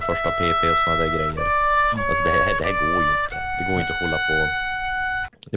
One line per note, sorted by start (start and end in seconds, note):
0.00 1.32 E5
1.36 1.96 D5
1.96 2.62 C#5
2.63 3.29 D5
3.31 5.28 F#5